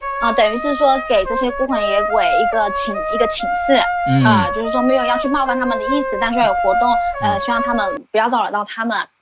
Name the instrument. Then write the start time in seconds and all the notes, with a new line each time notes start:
flute
0.01 C#5
0.42 D#5
1.24 C5
1.47 C#5
1.69 D#5
2.09 F5
2.51 C#5
2.93 D#5
3.38 F5
4.20 C#5
4.62 D#5
5.23 C#5
5.45 C5
6.29 F5
7.13 C#5